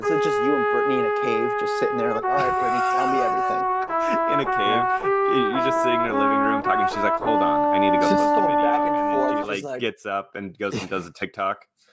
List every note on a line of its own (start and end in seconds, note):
0.02 2.22 G#4
2.22 3.88 F#4
3.88 4.44 E4
4.45 5.01 F#4
5.03 5.54 G4
5.54 6.09 E4
6.10 6.64 C#4
6.64 6.91 F#4
6.92 7.20 E4
7.24 9.46 D4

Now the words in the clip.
Is it just you and Britney in a cave, just sitting there, like, all right, Britney, tell me everything? in a cave, yeah. you're just sitting in her living room talking. She's like, "Hold on, I need to go She's post a video." Back and, and forth. she like, like, gets up and goes and does a TikTok.